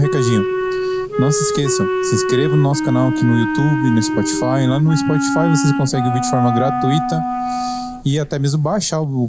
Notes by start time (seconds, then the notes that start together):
0.00 F#4
1.08 G#4
1.62 F#4
2.68 D#4
4.85 C#4
5.90 B3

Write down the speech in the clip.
recadinho. Não se esqueçam, se inscrevam no nosso canal aqui no YouTube, no Spotify. Lá no Spotify vocês conseguem ouvir de forma gratuita e até mesmo baixar o